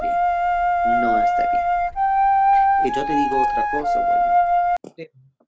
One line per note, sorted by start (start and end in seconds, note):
0.00 1.90 F5
1.94 2.86 G5
2.86 3.81 G#5
3.82 4.77 F5